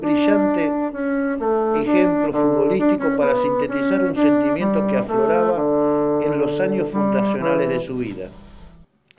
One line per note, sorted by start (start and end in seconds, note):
0.00 0.92 D4
0.92 1.38 C#4
1.39 1.84 A3
1.84 2.30 D4
2.31 2.77 D3
2.78 2.98 D4
2.98 3.19 C#4
3.19 3.65 B3
3.68 4.14 C#4
4.14 4.59 D4
4.59 5.05 G3
5.07 5.53 A3
5.54 6.91 D3
6.91 7.38 G3
7.38 7.84 E3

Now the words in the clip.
brillante ejemplo futbolístico para sintetizar un sentimiento que afloraba en los años fundacionales de su vida.